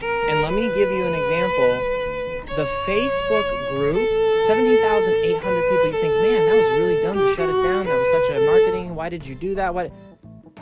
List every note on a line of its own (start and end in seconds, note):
0.00 0.47 A#4
0.47 2.44 B4
2.47 3.93 C#5
3.93 5.41 A4
5.42 5.91 B4
5.91 7.13 A4
7.13 7.37 G4
7.38 7.84 F#4
7.84 8.33 B4
8.33 8.83 A4